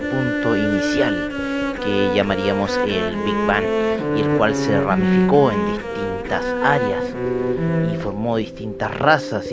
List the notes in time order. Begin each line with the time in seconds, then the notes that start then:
0.00 D4
1.30 C#4
1.77 B3
2.24 A#3
2.66 B3
2.90 A3
3.12 G#3
3.54 A3
3.99 D3
4.43 C#3
4.89 F#3
5.34 G#3
5.80 A#3
6.27 B3
7.13 B2
7.57 E3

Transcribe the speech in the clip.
punto inicial que llamaríamos el Big Bang y el cual se ramificó en distintas áreas y formó distintas razas